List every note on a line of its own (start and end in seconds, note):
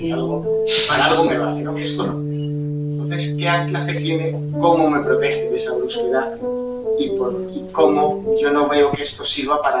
0.00 0.43 E3
0.43 0.88 A3
0.89 4.53 D3
4.53 4.98 D4
5.02 5.93 A3
5.93 6.39 A#3
6.40 6.83 B3
6.83 7.06 A3
7.07 7.30 G3
7.30 7.76 F#3
7.76 8.22 G3
8.24 8.70 A3